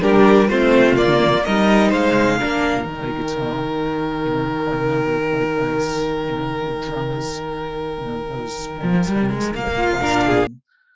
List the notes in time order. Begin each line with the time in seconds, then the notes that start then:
0.00 G3 D4 G4 A#4
0.48 A3 C4 F4 C5
0.96 A#3 D5
1.44 G3 D#4 A#4 D#5
1.89 G#3 C5 F5
2.39 A#3 D4 A#4
2.84 D#3 D#4 G5
8.82 F3
9.07 G3
9.30 G#3
9.54 A#3 F5
9.76 F4
10.00 A#2 D4 A#4
10.26 G#4